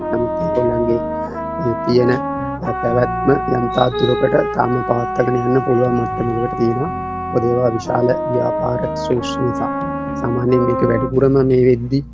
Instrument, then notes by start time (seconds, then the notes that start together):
trombone
0.00 D#4
1.33 E4
1.96 C#4
2.65 F#4
3.91 G#4
4.59 F#4
7.85 D#4
9.17 C#4
10.47 C4